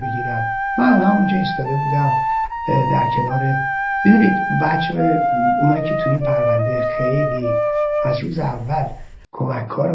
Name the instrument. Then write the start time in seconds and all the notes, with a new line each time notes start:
flute
0.00 G5
1.64 A5
2.49 A#5
3.29 G5
4.96 F5
5.75 D#5
6.20 D5
6.58 D#5
7.40 D5